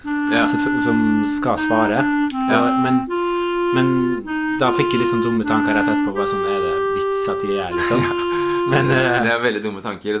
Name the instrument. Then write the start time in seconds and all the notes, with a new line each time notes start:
clarinet
0.04 D4
1.53 D#4
1.93 D4
2.30 C4
3.07 F4
4.23 D#4
4.63 F4
5.42 D4
6.12 G4
7.68 F4